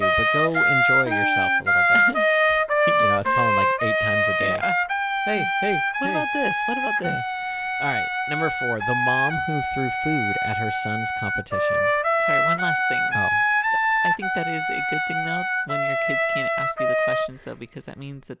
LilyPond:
\new Staff \with { instrumentName = "trumpet" } { \time 4/4 \tempo 4 = 111 dis''4 f''4 g''4 f''4 | dis''4 d''4 c''4 dis''4~ | dis''8 f''8 g''2 gis''4~ | gis''4 fis''2.~ |
fis''16 gis''4 fis''2~ fis''8.~ | fis''4~ fis''16 d''4 e''4 fis''8.~ | fis''16 gis''4 a''4 fis''4.~ fis''16~ | fis''4 e''2 dis''4 | }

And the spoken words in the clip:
you, but go enjoy yourself a little bit. you know, I was calling like eight times a day. Yeah. Hey, hey. What hey. about this? What about this? All right. Number four, the mom who threw food at her son's competition. Sorry, one last thing. Oh, I think that is a good thing though when your kids can't ask you the questions though because that means that